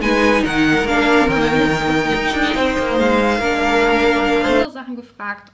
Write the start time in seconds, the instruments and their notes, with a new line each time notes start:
0.00 cello G#3, viola D#4, violin B4 G#5
0.43 cello D#3, violin A#4 F#5
0.84 cello A#3, viola D4, violin F5
1.28 cello D#3, viola D#4, violin G5
2.14 cello D#4
2.33 cello D4
2.54 cello C4, violin C5
2.78 cello A#3
2.99 cello G#3, violin F5
3.39 cello A#3, viola D4, violin A#4
4.43 cello A3, violin C5